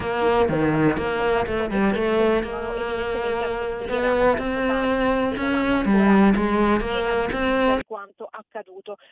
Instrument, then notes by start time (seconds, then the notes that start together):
cello
0.00 A#3
0.48 D#3
0.97 A#3
1.46 A3
1.70 G3
1.94 A3
2.43 A#3
3.88 B3
4.37 C4
5.36 C#4
5.85 G3
6.35 G#3
6.80 A#3
7.32 C4